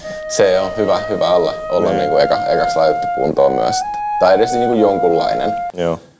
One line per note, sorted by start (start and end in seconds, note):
0.00 1.87 D#5
1.87 3.29 F5
3.34 3.81 F#5
3.81 4.27 G#5
4.27 4.74 F#5
4.75 5.70 F5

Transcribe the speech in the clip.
se on hyvä, hyvä olla, olla Niin. niin. Niin eka, ekaksi laitettu kuntoon myös. Että, tai edes niin kuin jonkunlainen. Joo.